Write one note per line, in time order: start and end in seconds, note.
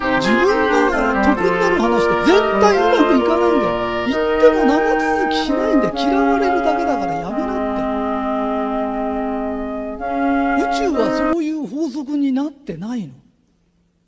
0.00 0.44 C3
0.00 0.21 D#4
0.00 0.20 G4
0.00 1.83 C5
0.23 0.45 F4
0.23 0.46 G#4
0.46 0.69 C4
0.46 0.66 D#4
0.46 0.90 G4
0.66 0.92 A#3
0.66 0.89 D4
0.90 1.13 A3
0.90 1.35 C4
0.90 1.13 F4
1.13 1.36 G3
1.13 1.35 G4
1.35 1.80 F3
1.35 2.26 F4
1.35 1.81 A4
1.80 2.26 A#3
1.80 2.70 A#4
1.80 2.28 D5
2.27 2.50 A3
2.27 2.73 G4
2.27 2.72 D#5
2.51 2.74 G3
2.70 3.19 A3
2.70 4.08 F4
2.70 3.15 C5
2.70 2.95 F5
2.96 3.17 D#5
3.17 3.61 A#3
3.17 5.45 A#4
3.17 4.08 D5
3.61 4.06 A#2
4.08 5.46 D#3
4.08 5.90 D#4
4.08 4.55 D#5
4.56 5.46 G5
5.45 5.91 C4
5.45 11.33 G#4
5.45 5.91 D#5
5.90 7.26 C#4
5.90 6.36 C#4
5.90 7.26 F5
6.37 7.26 C#3
7.26 9.98 G#3
7.26 9.99 C4
7.26 9.98 D#5
9.98 10.89 C#4
9.98 10.92 C#4
9.98 10.89 F5
10.91 11.33 C4
10.91 11.33 D#4
10.91 11.33 D#5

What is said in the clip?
自分が得になる話って絶対うまくいかないんだよ。言っても長続きしないんで嫌われるだけだからやめなって。宇宙はそういう法則になってないの、